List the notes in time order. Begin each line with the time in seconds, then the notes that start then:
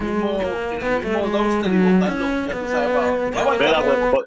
0.00 G#3
0.43 A#3
0.81 B3
1.03 A3
1.23 G#3
1.64 F#3
2.07 C#4
2.52 B3
3.33 A#3
3.74 B3